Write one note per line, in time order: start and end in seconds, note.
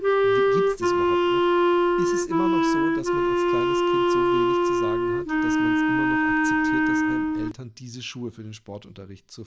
0.00 0.75 G4
0.79 2.27 F4
2.27 3.02 E4
3.02 5.25 F4
5.25 7.50 D#4